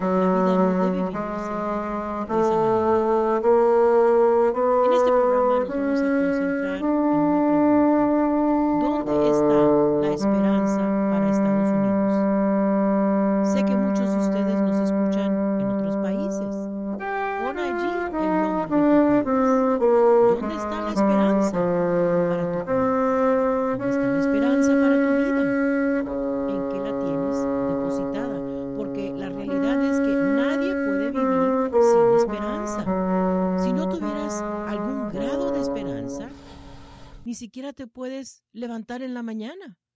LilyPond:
\new Staff \with { instrumentName = "bassoon" } { \time 4/4 \tempo 4 = 53 fis4 gis4 a4 ais4 | b4 cis'4 d'2 | d4 g2.~ | g2. g'8 f'8 |
dis'8 d'8 c'8 ais8 gis8 g8 f4 | c'4 cis'2 cis4~ | cis2 cis'4. c'8 | ais8 gis8 fis4 gis4 cis4 | }